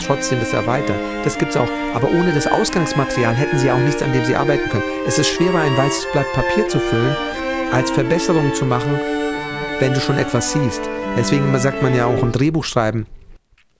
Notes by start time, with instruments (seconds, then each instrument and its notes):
0.00 cello C4, viola D#4, violin C5 G5
0.67 cello G#3, violin F5
1.34 cello A#3, viola D4, violin A#4
1.97 cello D#4, viola D#4
2.04 violin G5
2.34 cello D4
2.66 cello C4, violin C5 G#5
3.33 cello D4, viola F4, violin A#4
3.99 viola D#4, cello D#4, violin G5
4.36 viola F4
4.67 viola G4, violin C5
5.04 violin G#5
5.35 cello E4, violin C#5 A#5
5.99 cello F4, violin C5 A5
6.36 viola F4
6.68 cello A#3, violin D5 G5
7.00 viola E4
7.17 viola D4
7.33 cello C4, viola E4, violin C5
7.67 violin A#4
8.01 cello C#4, violin A4 A5
8.67 viola D4, cello D4, violin F#5
9.36 cello D3
9.69 cello D4
10.04 cello C#4
10.32 cello B3, violin B4
10.69 cello A3
11.00 cello G3, violin E5
11.67 cello A3, viola C#4, violin A4
12.02 violin G4